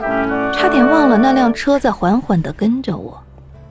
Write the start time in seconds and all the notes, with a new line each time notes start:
0.00 A2 C#4 G4 E5
0.28 F#4 D5
0.54 D3 A3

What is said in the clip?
差点忘了那辆车在缓缓地跟着我。